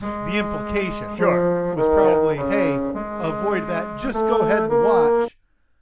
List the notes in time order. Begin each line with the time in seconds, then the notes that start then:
0.01 G#3
1.18 F3
1.76 D#3
2.35 C#3
2.94 G#3
4.12 A3
4.68 A#3